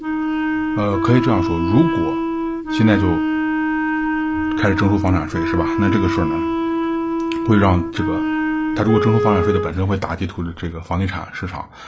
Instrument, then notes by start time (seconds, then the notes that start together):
clarinet
0.00 D#4
0.89 E4
2.63 D#4
5.31 E4
7.94 D#4
8.83 G#4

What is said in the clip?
呃，可以这样说，如果现在就开始征收房产税，是吧？那这个事儿呢，会让这个他如果征收房产税的本身会打击土的这个房地产市场，